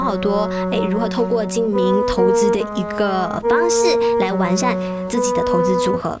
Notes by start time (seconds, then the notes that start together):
0.00 F#3
1.71 B3
2.15 A#3
2.57 G#3
3.42 A#3
4.29 F#3
5.12 B3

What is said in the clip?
好多哎，如何透过精明投资的一个方式来完善自己的投资组合？